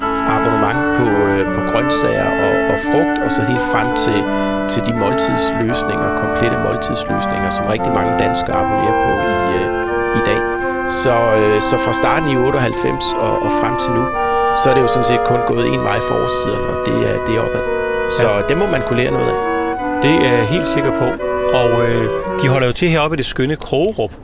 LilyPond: <<
  \new Staff \with { instrumentName = "flute" } { \time 4/4 \tempo 4 = 85 a'2 d''4 e''4 | fis''2 e''2 | d''2. f''4 | g''4 f''8 g''2~ g''8~ |
g''2 a''2 | g''4 f''4 dis''2~ | dis''2 e''4 fis''4~ | fis''4 e''4 d''4 cis''4 | }
  \new Staff \with { instrumentName = "oboe" } { \time 4/4 e'4 fis'8 g'8 a'2~ | a'4 b'2 a'4 | fis'2 g'4 a'4 | c''2 d''4 c''4~ |
c''2. d''4~ | d''2 dis''2 | b'2. cis''4 | b'4. ais'8 b'4. ais'8 | }
  \new Staff \with { instrumentName = "clarinet" } { \time 4/4 cis'4 d'2 cis'4 | d'2. cis'4 | a2 ais4 c'4 | e'4 f'2. |
e'2 f'2 | ais'4 gis'4 fis'2~ | fis'2 gis'4 fis'8 e'8 | d'4 e'4 fis'4 g'8 fis'8 | }
  \new Staff \with { instrumentName = "bassoon" } { \time 4/4 a4 d8 e8 fis8 d8 a4 | d'8 cis'8 b8 a8 g4 a4 | d2 g4 f4 | c'8 ais8 a4 ais4 c'4~ |
c'2 f'8 e'8 d'8 c'8 | ais2 b2~ | b4 ais4 gis4 ais4 | b4 cis'4 b4 e8 fis8 | }
>>